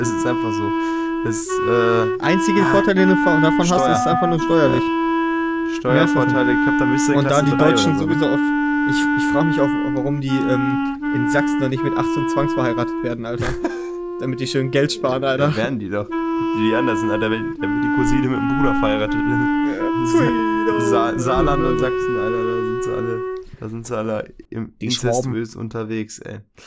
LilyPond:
\new Staff \with { instrumentName = "clarinet" } { \time 4/4 \tempo 4 = 82 e'2 fis'4 e'4 | d'4 b4 e'2 | d'2 cis'4 d'4~ | d'2 cis'4 d'4 |
e'2 f'2~ | f'2 e'2 | d'4 cis'4 d'4 e'4~ | e'4 fis'2. | }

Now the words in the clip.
Es ist einfach so. Das, äh, Einzige Ah, Vorteil, den du von- davon Steuer. hast, ist einfach nur steuerlich. Steuervorteile, ich hab dann bist du in Und da Klasse die drei Deutschen so, ne? sowieso oft. Ich, ich frage mich auch, warum die ähm, in Sachsen dann nicht mit 18 zwangsverheiratet werden, Alter. Damit die schön Geld sparen, Da Alter. werden die doch. Guck dir die an, das sind, Alter, da wird die Cousine mit dem Bruder verheiratet. In Sweet, Sa Saarland und Sachsen, Alter, da sind sie alle, da sind sie alle im incestuös unterwegs, ey.